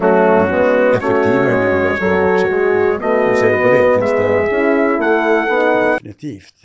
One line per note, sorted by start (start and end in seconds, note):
0.00 0.50 F#3
0.00 0.48 A3
0.00 0.99 C#4
0.00 1.00 F#4
0.49 1.00 G#3
0.49 0.99 B3
0.99 1.48 A3
0.99 1.99 C#4
0.99 1.99 F#4
0.99 3.00 C#5
1.48 1.98 G#3
1.99 2.49 F#3
1.99 2.98 F#4
1.99 2.49 A4
2.50 3.00 G#3
2.50 3.00 G#4
2.98 3.50 A3
2.98 4.47 B3
2.98 4.00 F#4
2.98 4.00 D#5
3.50 3.99 B3
3.99 4.49 G#3
3.99 5.00 G#4
3.99 5.00 E5
4.48 4.98 C#4
4.48 5.48 E4
4.98 5.48 A3
4.98 5.98 A4
4.98 5.98 F#5
5.48 5.98 B3
5.48 5.98 D#4